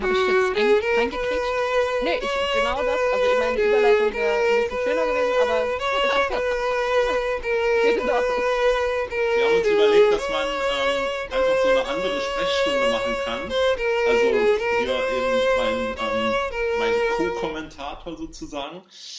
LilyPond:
\new Staff \with { instrumentName = "violin" } { \time 4/4 \tempo 4 = 109 fis'4 gis'8 ais'8 b'2 | cis''4 b'4. gis'4 ais'8~ | ais'8 b'2 cis''4 b'8~ | b'4. ais'4 b'4.~ |
b'8 ais'4 gis'4 cis''4.~ | cis''8 c''4 cis''2~ cis''8~ | cis''8 c''8 ais'4 gis'8 ais'8 c''4~ | c''4 cis''4 ais'2 | }